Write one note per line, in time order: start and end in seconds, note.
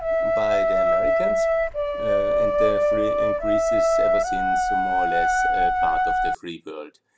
0.00 1.69 E5
1.73 3.40 D5
3.40 4.23 E5
4.23 6.34 F#5